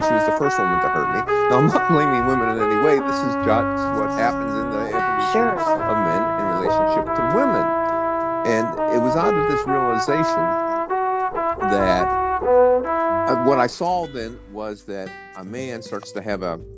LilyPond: \new Staff \with { instrumentName = "trombone" } { \time 4/4 \tempo 4 = 140 dis'4 fis'2 gis'4 | fis'2 gis'4 cis'4~ | cis'2.~ cis'8 fis'8~ | fis'4 e'16 dis'16 e'2 dis'8~ |
dis'8 e'2.~ e'8~ | e'8 dis'4 gis'4 fis'4 e'8~ | e'4. fis'4 e'8 fis'8 e'8 | fis'4 b4 e'2 | }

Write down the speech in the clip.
She was the first woman to hurt me. Now, I'm not blaming women in any way. This is just what happens in the evolution sure. of men in relationship to women. And it was out of this realization that uh, what I saw then was that a man starts to have a,